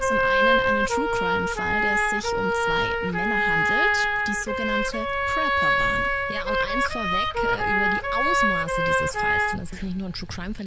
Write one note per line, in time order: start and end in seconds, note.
0.00 0.89 C5
0.89 1.55 A#4
1.55 2.22 G#4
2.23 3.12 A#4
3.13 4.46 G#4
4.47 4.91 C5
4.92 6.44 C#5
6.44 6.66 C5
6.66 6.88 C#5
6.89 7.34 D#5
7.34 7.56 A#4
7.58 8.02 G#4
8.02 8.66 C#5
8.66 9.11 C5
9.14 9.58 G#4